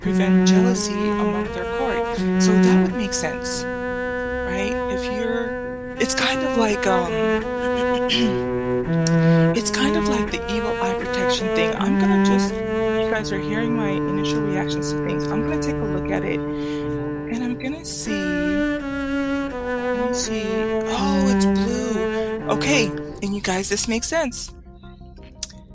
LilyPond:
\new Staff \with { instrumentName = "cello" } { \time 4/4 \tempo 4 = 83 fis4 gis4 ais4 fis4 | b1~ | b16 c'4 b8 a8 b4 b,8.~ | b,16 e4 gis4 ais4 b8 a16~ |
a16 g4 a4 d4.~ d16~ | d1~ | d4 d'4 cis'4 b4 | a4 g4 a4 d4 | }